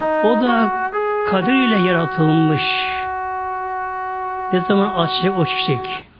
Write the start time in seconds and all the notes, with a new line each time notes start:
0.00 D#4
0.46 F#4
0.92 G#4
1.41 F#4